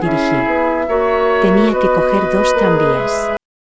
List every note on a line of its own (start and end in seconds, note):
0.00 0.44 C#4
0.00 0.87 E4
0.00 0.85 G#4
0.00 1.71 E5
0.46 0.87 B3
0.87 1.72 A#3
0.87 2.56 F#4
0.87 1.73 C#5
1.71 2.54 B3
1.71 3.37 B4
1.71 2.97 D#5
2.54 2.96 A#3
2.54 3.37 G#4
2.97 3.37 G#3
2.97 3.37 E5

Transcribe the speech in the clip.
dirigí. Tenía que coger dos tranvías.